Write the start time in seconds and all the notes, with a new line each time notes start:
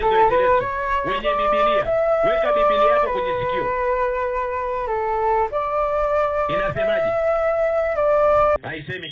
0.01 A4
0.29 B4
0.60 C#5
1.23 D5
1.85 E5
2.45 D5
3.06 B4
4.87 A4
5.51 D5
6.74 E5
7.96 D5